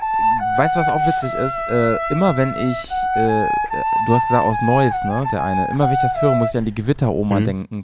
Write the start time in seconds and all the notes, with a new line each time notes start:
0.00 A5
0.39 F#5
1.21 E5
2.88 F#5
3.27 G#5
3.69 A5
4.51 G#5
4.91 F#5
5.10 G#5
5.23 A5
5.35 G#5
5.79 F#5
6.15 E5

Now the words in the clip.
weißt du, was auch witzig ist? Äh, immer wenn ich, äh, äh, du hast gesagt aus Neuss, ne, der eine, immer wenn ich das höre, muss ich an die Gewitteroma Mhm. denken.